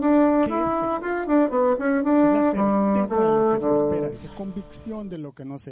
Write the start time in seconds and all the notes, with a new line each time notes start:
0.00 D4
0.49 E4
1.01 F4
1.26 D4
1.49 B3
1.78 C#4
2.03 D4
2.55 G3
3.08 A3
3.59 D3